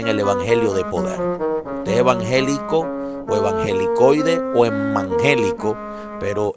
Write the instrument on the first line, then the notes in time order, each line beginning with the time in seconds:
bassoon
0.01 C#4
0.21 B3
0.47 A#3
0.69 G#3
0.95 F#3
1.15 F3
1.37 D#3
1.64 C#3
1.85 F#3
2.35 G#3
2.77 C#3
3.26 A3
3.68 A#3
4.15 C4
4.65 C#4
5.08 A#3
5.57 G#3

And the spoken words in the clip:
en el Evangelio de poder. Usted es evangélico o evangelicoide o evangélico, pero